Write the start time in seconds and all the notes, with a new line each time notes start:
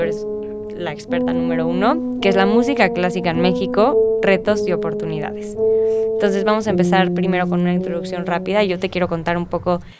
0.00 G#3
1.08 B3
2.20 A#3
3.33 B3
3.88 A3
4.47 G#3
5.55 A3
6.68 F3
7.74 F#3